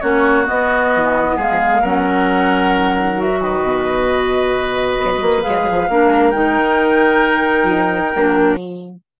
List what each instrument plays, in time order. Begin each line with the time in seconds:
0.00 bassoon A#3, clarinet C#4, oboe F#4, flute C#5
0.44 clarinet B3, bassoon B3, flute D#5
1.36 bassoon G#3, oboe G#4, flute F5
1.81 bassoon F#3, clarinet C#4, oboe A#4, flute F#5
3.16 clarinet F#4, flute E5
3.42 oboe B4, flute D#5
3.62 bassoon B2
4.97 bassoon B3
5.21 bassoon A#3
5.41 bassoon G#3, clarinet G#4, flute F5
5.70 bassoon F3
5.88 bassoon A#3, clarinet D4, oboe A#4
6.30 bassoon D#3, clarinet D#4, flute G5
7.69 bassoon D#4
8.15 bassoon A#3, clarinet D4